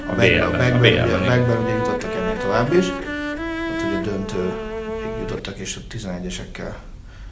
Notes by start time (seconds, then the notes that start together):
0.00 D4
1.01 C#4
1.32 B3
2.02 A3
2.36 B3
2.67 C#4
3.05 D4
3.37 E4
4.03 A3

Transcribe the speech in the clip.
A Backben- BL-ben, a BL-ben, ugye jutottak ennél tovább is. Ott ugye döntőig jutottak, és ott 11-esekkel